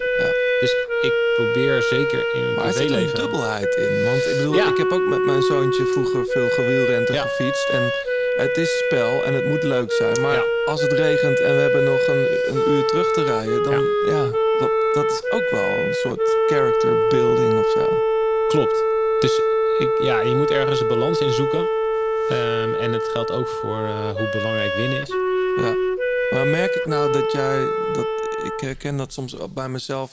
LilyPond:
\new Staff \with { instrumentName = "clarinet" } { \time 4/4 \tempo 4 = 67 b'4 ais'2. | b'4 fis'2 b'4 | cis''4 b'2 ais'4 | b'2 a'4 gis'4 |
a'4 b'4 a'2~ | a'1~ | a'2. cis''4 | fis'4 b'4 a'2 | }